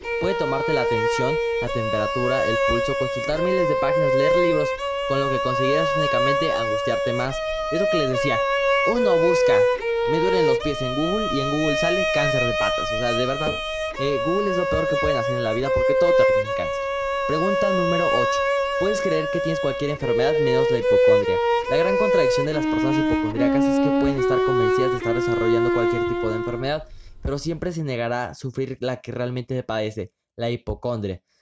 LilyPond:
\new Staff \with { instrumentName = "violin" } { \time 4/4 \tempo 4 = 72 ais'2 cis''2 | c''4.~ c''16 cis''2~ cis''16~ | cis''8. dis''4 cis''4 b'4 ais'16~ | ais'8. dis''2.~ dis''16~ |
dis''8. cis''2 c''4 cis''16~ | cis''1 | ais'4 b'8 ais'8 b'4 dis'4 | cis'4 fis'4 f'2 | }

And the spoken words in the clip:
puede tomarte la atención, la temperatura, el pulso, consultar miles de páginas, leer libros, con lo que conseguirás únicamente angustiarte más. Es lo que les decía. Uno busca, me duelen los pies en Google y en Google sale cáncer de patas. O sea, de verdad, eh, Google es lo peor que pueden hacer en la vida porque todo termina en cáncer. Pregunta número 8. Puedes creer que tienes cualquier enfermedad menos la hipocondria. La gran contradicción de las personas hipocondríacas es que pueden estar convencidas de estar desarrollando cualquier tipo de enfermedad, pero siempre se negará a sufrir la que realmente padece, la hipocondria.